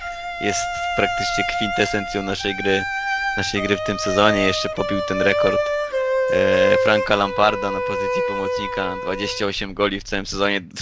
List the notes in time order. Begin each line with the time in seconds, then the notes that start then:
0.00 F5
2.39 G5
3.56 D#5
4.76 D5
5.91 C5
7.10 B4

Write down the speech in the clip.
Jest praktycznie kwintesencją naszej gry, naszej gry w tym sezonie, jeszcze pobił ten rekord e, Franka Lamparda na pozycji pomocnika, 28 goli w całym sezonie,